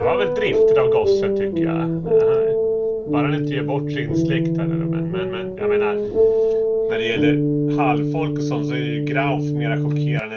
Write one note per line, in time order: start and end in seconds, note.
0.00 0.51 B3
0.52 1.02 A3
1.02 1.52 G3
1.52 2.03 E3
2.05 3.06 A3
3.06 4.08 D3
4.09 5.10 E3
5.10 5.58 F#3
5.58 6.09 G#3
6.13 7.15 A3
7.15 10.19 D3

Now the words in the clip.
var väl drifter av gossen tycker jag. Han- Bara han inte gör bort sin släkt här. Men, men, men jag menar. När det gäller halvfolk och sånt så är ju Grauf mera chockerande